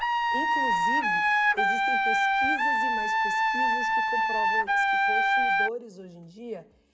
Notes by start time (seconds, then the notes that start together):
0.00 A#5
1.02 G#5
1.56 G5
2.57 A5
4.66 G5